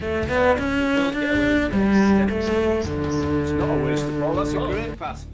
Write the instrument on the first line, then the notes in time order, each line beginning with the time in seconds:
cello
0.00 A3
0.28 B3
0.58 C#4
1.13 D4
1.71 G3
2.29 A3
2.85 D3